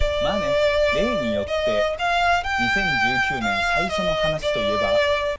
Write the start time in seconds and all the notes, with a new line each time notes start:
0.00 D5
1.47 D#5
1.98 F5
2.43 G5
3.40 F5
3.89 D#5
4.41 D5